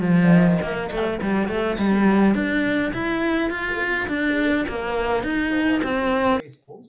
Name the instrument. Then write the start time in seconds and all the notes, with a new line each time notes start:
cello
0.00 F3
0.61 A#3
0.91 A3
1.21 G3
1.48 A3
1.78 G3
2.34 D4
2.93 E4
3.50 F4
4.08 D4
4.68 A#3
5.23 D#4
5.83 C4